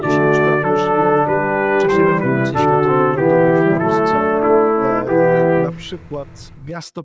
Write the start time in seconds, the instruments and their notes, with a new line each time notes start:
0.00 tuba D3, trombone A3, horn F#4, trumpet D5
0.61 tuba F#3, trombone D4, trumpet A4, horn A4
1.26 tuba G3, horn G4, trumpet B4
1.88 tuba E3, trombone G3, trumpet C5
2.20 tuba C3, horn E4, trumpet B4
2.53 tuba D3, trombone D4, horn F#4, trumpet A4
2.86 trombone C4
3.16 tuba E3, trombone B3, horn E4, trumpet G4
3.63 trombone G3
3.79 tuba F#3, trombone A3, trumpet A4
4.10 horn D4
4.42 tuba A3, trumpet E4
4.75 horn C#4
4.89 horn D#4
5.05 tuba E3, trombone B3, horn E4, trumpet G4